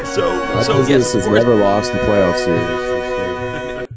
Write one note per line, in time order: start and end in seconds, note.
0.00 0.94 A#3
0.00 0.97 C#4
0.00 0.98 C#5
0.00 0.97 F#5
0.94 3.84 B3
0.94 3.85 F#4
0.94 3.85 B4
0.94 3.85 D#5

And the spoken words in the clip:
so My so business yes, of has course, never lost the playoff series. Just saying.